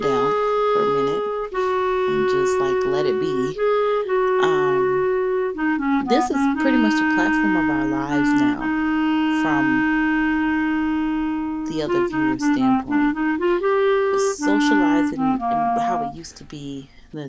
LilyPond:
\new Staff \with { instrumentName = "clarinet" } { \time 4/4 \tempo 4 = 119 gis'2. fis'4~ | fis'2. gis'4 | fis'2. dis'8 cis'8 | b8 cis'8 dis'2. |
d'4 dis'2.~ | dis'2.~ dis'8 f'8 | dis'8 d'8 c'8 d'8 dis'8 f'8 g'4~ | g'8 d'4. c'8 ais4. | }